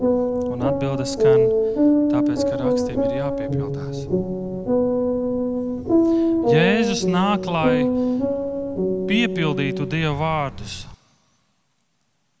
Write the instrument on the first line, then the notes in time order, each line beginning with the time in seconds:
tuba
0.00 B3
0.61 C#4
1.18 A3
1.76 D4
2.35 C#4
2.62 B3
2.95 C#4
3.48 C#3
4.10 F#3
4.66 B3
5.89 E4
6.43 A#3
7.00 F#3
7.62 B3
8.18 C#4
8.76 F#3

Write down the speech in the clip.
Un atbildes skan, tāpēc, ka rakstiem ir jāpiepildās. Jēzus nāk, lai piepildītu Dieva vārdus,